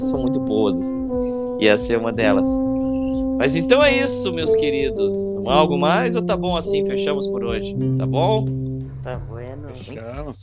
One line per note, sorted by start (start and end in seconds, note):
0.00 1.08 C4
1.08 2.19 B3
2.21 3.85 C4
3.85 4.40 B3
4.43 4.95 A3
4.95 5.48 G3
5.48 6.60 F3
6.65 7.75 G3
7.75 8.86 C3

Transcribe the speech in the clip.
são muito boas. E essa é uma delas. Mas então é isso, meus queridos. Algo mais ou tá bom assim? Fechamos por hoje. Tá bom? Tá bueno. Fechamos.